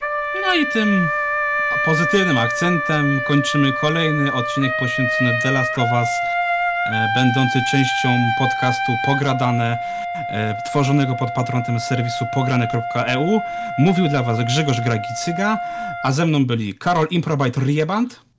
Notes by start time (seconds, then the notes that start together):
0.01 D5
4.60 D#5
5.77 F5
6.91 G5
9.21 F5